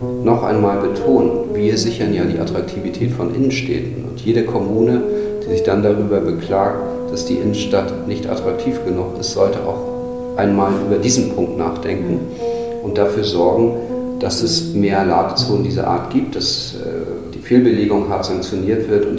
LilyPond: \new Staff \with { instrumentName = "tuba" } { \time 4/4 \tempo 4 = 121 b,4 b4 ais4 gis8 fis8 | e4 fis4 b,2~ | b,4 b8 a8 gis4 a8 gis8 | fis8 e8 b2.~ |
b4 ais2 b4~ | b1~ | b4 ais4 gis4 ais4 | b4 e4 fis4 b,4 | }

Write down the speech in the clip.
noch einmal betonen. Wir sichern ja die Attraktivität von Innenstädten. Und jede Kommune, die sich dann darüber beklagt, dass die Innenstadt nicht attraktiv genug ist, sollte auch einmal über diesen Punkt nachdenken mhm. und dafür sorgen, dass es mehr Ladezonen dieser Art gibt, dass äh, die Fehlbelegung hart sanktioniert wird und